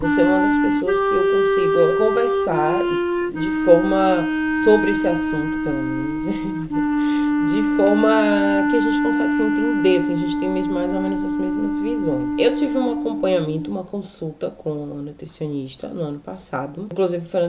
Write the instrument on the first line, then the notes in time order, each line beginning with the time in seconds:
clarinet
0.01 D4
0.84 G4
2.50 F4
3.32 D#4
6.69 D4